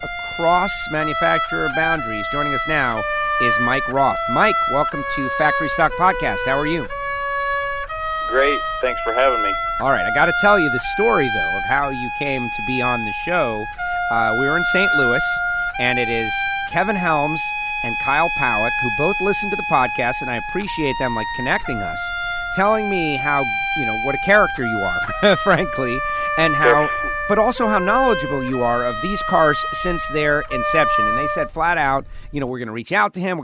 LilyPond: \new Staff \with { instrumentName = "oboe" } { \time 4/4 \tempo 4 = 61 f''4 e''8 f''16 g''16 e''4 d''4 | e''4 cis''4 b'4 cis''4 | dis''4 e''4 f''4 g''4 | gis''2 f''2 |
g''4 gis''2.~ | gis''4 ais''4 f''4 g''4~ | g''4 f''8 dis''8 d''2 | c''4 dis''2 d''4 | }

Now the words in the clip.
across manufacturer boundaries. Joining us now is Mike Roth. Mike, welcome to Factory Stock Podcast. How are you? Great. Thanks for having me. All right. I got to tell you the story, though, of how you came to be on the show. Uh, we were in St. Louis, and it is Kevin Helms and Kyle Pawuk, who both listen to the podcast, and I appreciate them like connecting us, telling me how you know what a character you are, frankly, and how, but also how knowledgeable you are of these cars since their inception. And they said flat out, you know, we're going to reach out to him, we're